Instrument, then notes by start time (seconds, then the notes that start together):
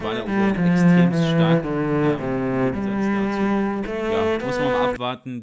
cello
0.00 A3
0.27 G3
0.57 F3
1.11 E3
1.63 D3
2.18 C3
2.73 G3
3.86 A3
4.40 B3